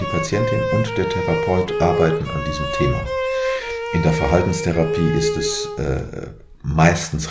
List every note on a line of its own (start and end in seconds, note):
0.00 0.28 C#5
0.32 0.85 C5
0.85 1.66 A#4
1.66 2.21 G#4
2.24 3.05 C#5
3.05 3.60 C5
3.60 4.70 A#4
4.70 5.80 G#4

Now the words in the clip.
die Patientin und der Therapeut arbeiten an diesem Thema. In der Verhaltenstherapie ist es äh, meistens